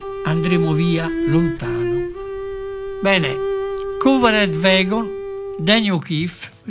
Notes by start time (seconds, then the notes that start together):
0.00 G4
1.04 E4
1.62 F4
2.14 G4